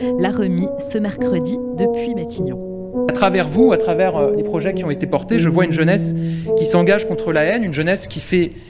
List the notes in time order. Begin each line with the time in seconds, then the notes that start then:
0.00 B3
0.58 C#4
1.18 B3
1.76 A#3
2.36 F#3
2.93 B3
3.55 A3
4.13 G#3
4.71 F#3
5.30 E3
6.46 A3